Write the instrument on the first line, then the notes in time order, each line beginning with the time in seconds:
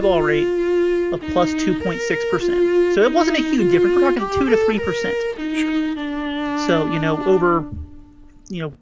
viola
0.00 F4
1.22 D#4
1.80 A#4
2.39 F4
3.00 D#4
3.58 F4
4.18 G4
4.47 A4
4.77 A#4
5.37 D#4
5.96 D4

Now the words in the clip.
ball rate of plus 2.6%. So it wasn't a huge difference. We're talking 2 to 3%. Sure. So, you know, over you know,